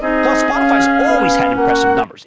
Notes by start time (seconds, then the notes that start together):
0.00 C4 D#4 G#4 D#5
0.51 C#4 F5
1.05 B3
1.54 A#3 F#4 F#5